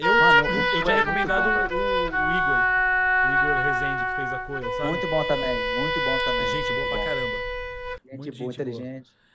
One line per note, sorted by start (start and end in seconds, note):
0.02 0.43 A#4
0.43 0.85 B4
0.86 1.05 A4
1.05 1.26 G4
1.27 1.69 F#4
1.70 2.11 B4
2.11 4.62 F#4
4.62 7.97 B4